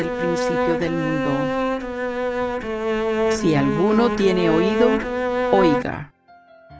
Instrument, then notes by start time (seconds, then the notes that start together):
cello
0.00 B3
0.84 C4
1.81 B3
2.62 A3
3.39 G#3
4.20 A3
5.02 B3